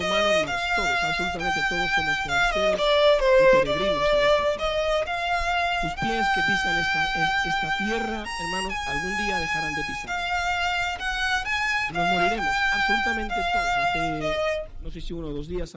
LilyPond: \new Staff \with { instrumentName = "violin" } { \time 4/4 \tempo 4 = 131 dis''4 f''2 g''4~ | g''4 f''8 dis''8 d''4 c''4 | d''2 dis''4 f''4~ | f''4 g''2.~ |
g''2 ais''4 gis''4~ | gis''2 f''2 | fis''4 gis''4 f''4 g''4~ | g''4 f''2 dis''4 | }